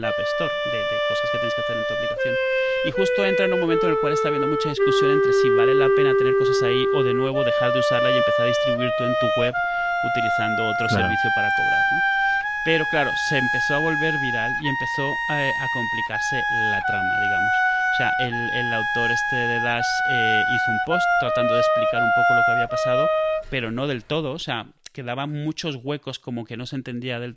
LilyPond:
\new Staff \with { instrumentName = "clarinet" } { \time 4/4 \tempo 4 = 82 d''2. c''4 | b'4 a'4. g'4.~ | g'2 d''2 | dis''4 f''2 g''4~ |
g''4 gis''2. | ais''2 gis''4 fis''4~ | fis''4 gis''2 fis''4~ | fis''8 f''8 dis''4 f''4 dis''4 | }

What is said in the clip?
la App Store, de, cosas que tienes que hacer en tu aplicación. Y justo entra en un momento en el cual está habiendo mucha discusión entre si vale la pena tener cosas ahí o de nuevo dejar de usarla y empezar a distribuir tú en tu web utilizando otro servicio para cobrar, ¿no? Pero claro, se empezó a volver viral y empezó a, complicarse la trama, digamos. O sea, el, autor este de Dash eh, hizo un post tratando de explicar un poco lo que había pasado, pero no del todo, o sea, quedaban muchos huecos como que no se entendía del